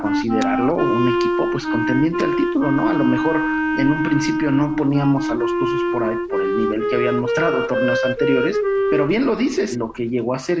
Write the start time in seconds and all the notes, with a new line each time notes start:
0.00 D4
0.25 C4
0.75 F4
1.60 D#4
2.10 F4
2.58 D#4
4.90 C#4
5.13 D#4
5.36 F4
6.28 G4
6.76 G#4
7.23 A#4
7.69 C5
8.16 A#4
8.50 G#4
8.62 G4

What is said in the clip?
considerarlo un equipo pues contendiente al título, ¿no? A lo mejor en un principio no poníamos a los Tuzos por ahí por el nivel que habían mostrado torneos anteriores, pero bien lo dices, lo que llegó a hacer